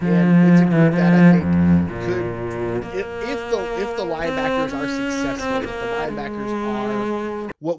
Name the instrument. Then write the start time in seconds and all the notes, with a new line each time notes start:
cello
0.00 F3
0.71 E3
0.92 F3
1.39 F2
1.89 A#2
2.82 A#3
4.23 C4
4.69 C#4
5.39 C4
5.64 A#3
6.08 G#3